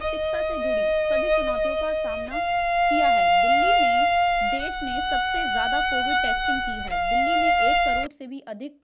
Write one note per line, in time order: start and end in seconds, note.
0.00 2.30 D#5
2.30 4.59 F5
4.59 6.90 F#5
6.90 8.06 F5